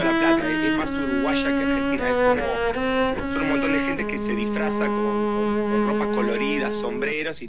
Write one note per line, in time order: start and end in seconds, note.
0.00 0.39 E4
0.41 0.80 D#4
0.83 1.98 C#4
1.98 2.38 B3
2.39 2.74 A#3
2.74 3.14 C4
3.19 3.97 C#4
3.97 7.12 G#3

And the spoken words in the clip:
de la Plata. Es, más uruguaya que argentina. Es como. Son un montón de gente que se disfraza con, con, con ropas coloridas, sombreros y